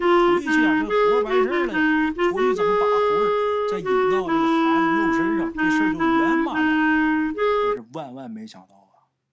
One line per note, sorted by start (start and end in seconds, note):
0.00 0.43 F4
0.44 0.86 D#4
0.86 1.26 G#4
1.26 1.47 F#4
1.48 1.69 F4
1.70 2.12 D#4
2.15 2.34 F4
2.34 2.55 F#4
2.55 3.81 G#4
3.81 4.24 F#4
4.24 5.52 E4
5.54 5.95 D#4
5.95 6.48 E4
6.51 7.34 D#4
7.34 7.77 G#4